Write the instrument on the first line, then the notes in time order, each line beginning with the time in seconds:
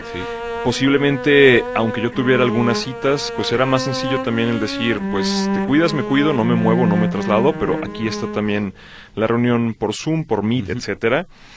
cello
0.00 A#3
0.69 B3
2.13 G#3
2.83 A#3
3.55 C4
4.26 C#4
4.98 G3
5.68 G#3
6.42 F3
7.13 G3
7.48 D#3
7.84 G#3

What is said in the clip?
Sí posiblemente, aunque yo tuviera algunas citas, pues era más sencillo también el decir, pues te cuidas, me cuido, no me muevo, no me traslado, pero aquí está también la reunión por Zoom, por Meet, etcétera.